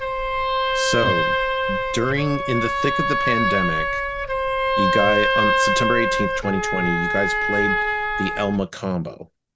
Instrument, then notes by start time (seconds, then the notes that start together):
oboe
0.00 C5
2.16 C#5
4.28 C5
6.42 G#4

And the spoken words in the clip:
So during in the thick of the pandemic, you guys on September 18th, 2020, you guys played the El Mocambo.